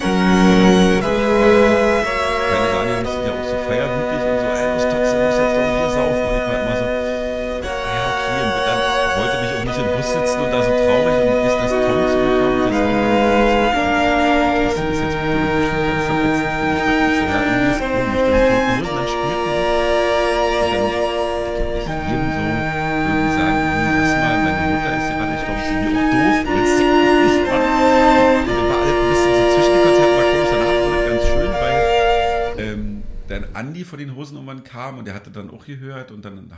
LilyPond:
<<
  \new Staff \with { instrumentName = "violin" } { \time 4/4 \tempo 4 = 59 fis''4 e''2 dis''4~ | dis''2.~ dis''8 fis''8~ | fis''4. dis''2~ dis''8~ | dis''8 f''2 g''4.~ |
g''2 gis''8 ais''4.~ | ais''4. g''2~ g''8~ | g''4. gis''8 ais''4 a''4 | ais''2. f''4 | }
  \new Staff \with { instrumentName = "violin" } { \time 4/4 ais'4 b'4 cis''4 b'4~ | b'2.~ b'8 cis''8~ | cis''4. b'2 fis'8~ | fis'8 b'4 ais'2~ ais'8~ |
ais'4. c''4 d''4.~ | d''4. ais'2~ ais'8~ | ais'2. c''4 | d''1 | }
  \new Staff \with { instrumentName = "viola" } { \time 4/4 cis'4 gis'4 fis'2~ | fis'1~ | fis'2.~ fis'8 dis'8~ | dis'4. d'4 dis'4.~ |
dis'2~ dis'8 f'4.~ | f'4. dis'2~ dis'8~ | dis'2 f'4 dis'4 | f'2. ais'4 | }
  \new Staff \with { instrumentName = "cello" } { \time 4/4 fis4 gis4 ais4 b4~ | b2.~ b8 ais8~ | ais4. b2~ b8~ | b8 gis4 ais4 dis4.~ |
dis8 dis'8 d'8 c'4 ais4.~ | ais4. dis2~ dis8~ | dis4 dis'4 d'4 c'4 | ais1 | }
>>